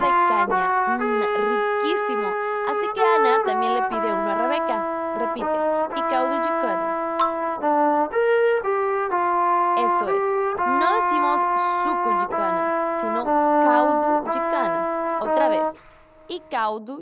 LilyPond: \new Staff \with { instrumentName = "trombone" } { \time 4/4 \tempo 4 = 122 f'4 fis'4 gis'2~ | gis'2 a'4 fis'4 | e'2. dis'4 | e'2.~ e'8 d'8~ |
d'8 ais'4 g'4 f'4.~ | f'8 g'4 f'2~ f'8~ | f'4 e'2 d'4~ | d'4 e'2 dis'4 | }